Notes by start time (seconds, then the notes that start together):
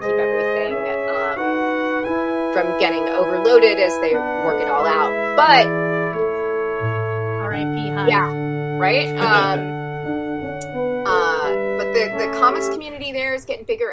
0.00 G#3 G#4 C5 D#5
0.68 C#4 C#5 E5
1.35 D#4 F#4 B4 F#5
2.04 E4 G#5
4.09 B3 D4 F#5
4.47 A3
4.79 G#3 E4 E5
5.44 E3 G#4 D5
6.13 A3 A4 C#5
6.80 A2
7.50 D3 D4 F#5
10.04 D4
10.41 C#4
10.72 B3 B4
11.08 A3
11.42 G3 E5
12.10 A3 C#4 A4
12.48 G4